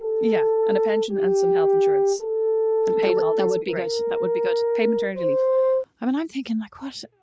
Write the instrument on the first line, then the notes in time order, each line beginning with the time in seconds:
horn
0.00 A4
1.09 G4
2.20 A4
3.67 A#4
5.14 C5